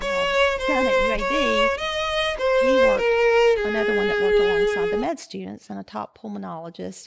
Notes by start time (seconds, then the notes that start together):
0.01 C#5
0.58 C5
1.18 C#5
1.77 D#5
2.38 C5
2.97 A#4
3.56 G#4